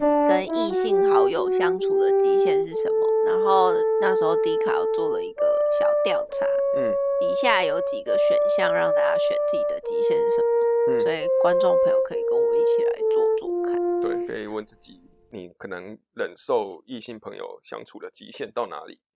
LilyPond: \new Staff \with { instrumentName = "horn" } { \time 4/4 \tempo 4 = 134 d'4 e'8 fis'8 g'4 fis'4 | g'2 a'2~ | a'1 | d''2 cis''2~ |
cis''2 d''2~ | d''2 ais'2~ | ais'4 c''2 ais'4~ | ais'4 a'4 f'2 | }